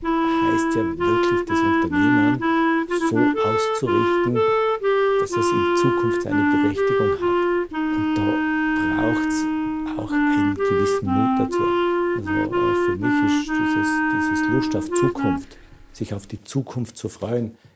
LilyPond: \new Staff \with { instrumentName = "clarinet" } { \time 4/4 \tempo 4 = 125 e'2 f'4 e'4 | d'4 e'4 f'16 e'16 d'8 a'4 | f'4 a'4 g'4 f'4~ | f'4 d'4 g'4 f'4 |
dis'1~ | dis'4 d'4 g'4 c'4 | f'4. dis'8 f'4 d'4 | dis'2. f'8 cis'8 | }